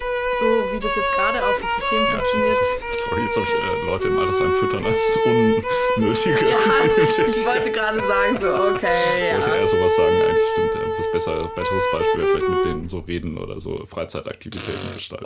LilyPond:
\new Staff \with { instrumentName = "violin" } { \time 4/4 \tempo 4 = 150 b'2 cis''4. b'8 | ais'8 cis''4 b'4. ais'4~ | ais'2 fis'2 | a'2 b'4 a'4~ |
a'1 | b'4 fis'4 b'4 a'4~ | a'1~ | a'4 b'4 a'8 g'8 fis'4 | }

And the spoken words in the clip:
So wie das jetzt gerade auch das System ja, funktioniert. Stimmt, sorry, jetzt habe ich äh, Leute im Altersheim füttern als unnötige. Ja, ich wollte gerade sagen, so, okay. Ich wollte ja. eher sowas sagen, eigentlich stimmt. Ja, was besser, besseres Beispiel wäre vielleicht mit denen so reden oder so Freizeitaktivitäten gestalten.